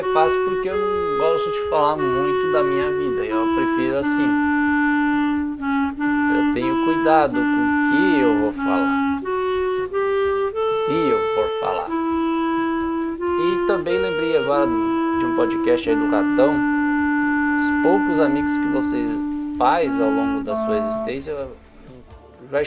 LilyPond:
\new Staff \with { instrumentName = "clarinet" } { \time 4/4 \tempo 4 = 91 fis'4 gis'2 fis'4~ | fis'4 e'4 d'2~ | d'8 cis'8 d'4 e'4 d'4~ | d'4 cis'4 fis'4 g'4 |
a'2 e'2 | f'4 ais'4 e'2 | d'1~ | d'2 cis'4 a4 | }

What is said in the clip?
é fácil porque eu não gosto de falar muito da minha vida. Eu prefiro assim. Eu tenho cuidado com o que eu vou falar. Se eu for falar. E também lembrei agora de um podcast aí do Ratão. Os poucos amigos que você faz ao longo da sua existência vai